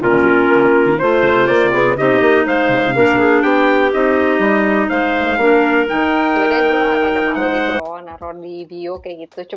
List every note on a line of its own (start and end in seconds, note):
0.00 0.48 A#2
0.00 0.99 C#4
0.00 0.97 F4
0.00 0.99 A#4
0.48 0.97 A#3
0.97 1.48 A3
0.97 1.97 F4
0.97 1.71 C5
0.97 1.46 C5
1.46 1.72 A#3
1.46 1.95 D5
1.72 1.97 B3
1.72 1.96 G#4
1.97 2.20 C4
1.97 2.94 D#4
1.97 2.45 G4
1.97 2.46 D#5
2.20 2.45 A#3
2.45 2.94 G#3
2.45 2.94 C5
2.45 3.42 F5
2.94 3.43 A#3
2.94 3.91 D4
2.94 3.18 A#4
3.18 3.42 G#4
3.42 3.91 B3
3.42 4.88 G4
3.42 3.91 G5
3.92 4.39 C4
3.92 5.39 D#4
3.92 4.89 D#5
4.39 4.88 G3
4.89 5.37 G#3
4.89 5.37 C5
4.89 5.86 F5
5.37 5.85 A#3
5.37 5.87 D4
5.37 7.36 A#4
5.87 7.35 D#3
5.87 7.80 D#4
5.87 7.35 G5
7.35 7.80 G#3
7.35 7.80 C5
7.35 7.80 F#5